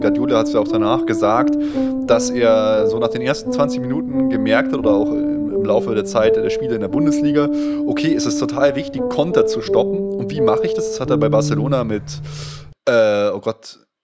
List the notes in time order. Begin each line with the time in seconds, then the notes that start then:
0.00 D4
0.67 E4
1.35 D4
1.73 C4
2.07 B3
2.76 A3
3.45 B3
4.12 C4
4.82 D4
5.50 G3
6.22 A3
6.89 D4
8.61 C#4
8.97 B3
9.30 A3
9.66 G3
10.35 A3
11.04 D3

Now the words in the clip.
Guardiola hat es ja auch danach gesagt, dass er so nach den ersten 20 Minuten gemerkt hat oder auch im, im Laufe der Zeit der Spiele in der Bundesliga, okay, es ist total wichtig, Konter zu stoppen. Und wie mache ich das? Das hat er bei Barcelona mit, äh, oh Gott,